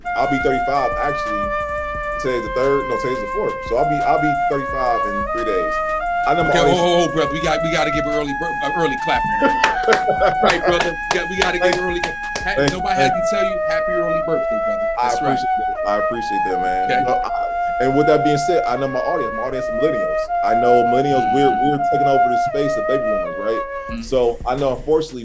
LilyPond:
\new Staff \with { instrumentName = "flute" } { \time 4/4 \tempo 4 = 80 f''4 d''2 c''4~ | c''4 f''4 cis''4 dis''4 | f''4 cis''4 e''4 gis''4 | a''4 fis''4 gis''2~ |
gis''4 fis''8 e''8 dis''4 e''4 | fis''4 dis''8 gis''8 fis''4 f''4~ | f''4 cis''4 dis''4 f''4 | fis''4 f''4 dis''4 cis''4 | }